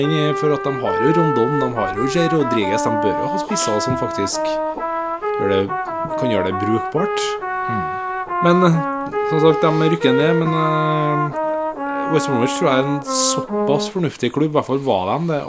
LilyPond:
\new Staff \with { instrumentName = "trombone" } { \time 4/4 \tempo 4 = 138 g'2 a'2 | fis'8 g'8 fis'8 e'8 d'2 | e'2 dis'4 e'4 | gis'4 fis'8 e'8 dis'4 fis'4 |
gis'4 fis'2 f'4 | cis'4 gis'2 ais'4 | f'2 dis'4 cis'4~ | cis'2 c'4 gis4 | }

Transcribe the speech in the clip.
inn i, for at de har jo Rondon, de har jo J. Rodriguez, de bør jo ha spisser som faktisk det, kan gjøre det brukbart. Men eh, som sagt, de rykker ned. Men uh, West Bromwich tror jeg er en såpass fornuftig klubb, i hvert fall var de det,